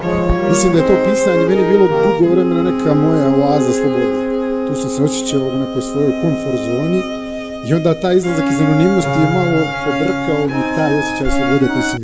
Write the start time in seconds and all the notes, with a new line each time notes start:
0.00 F3 G#3 F4 C#5
0.35 G3 A#3
0.75 G#3 C4 D#4 C5
1.12 G#4
1.30 C#4
1.48 D#4 A#4
1.86 D#3 A#3 G4
2.22 G#3 C4 G#4
5.26 D#5
8.22 C#4 F5
9.02 C#3
9.71 C#4
10.48 C4 D#4 G#5
11.24 C#4 F5
11.61 D#4 F#5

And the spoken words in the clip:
mislim da je to pisanje meni bilo dugo vremena neka moja oaza slobode. Tu sam se osjećao u nekoj svojoj komfort zoni i onda taj izlazak iz anonimnosti je malo pobrkao mi taj osjećaj slobode koji sam